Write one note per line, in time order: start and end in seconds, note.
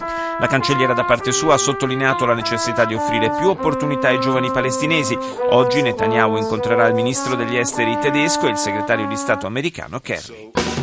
0.00 0.57 E4
0.59 1.19 F4
1.19 2.08 G4
2.08 2.38 F4
2.39 2.95 E4
2.95 3.54 D4
3.57 5.35 C4
5.37 5.96 B3
5.96 6.55 A3
6.55 7.12 B3
7.12 7.72 C#4
7.74 8.91 D4
8.91 9.46 C#4